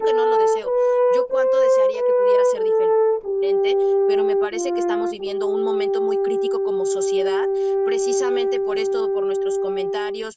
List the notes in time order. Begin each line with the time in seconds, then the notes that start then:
0.00 A4
0.64 B4
1.29 C5
1.93 B4
2.55 A4
3.23 G4
4.51 F4
5.18 G4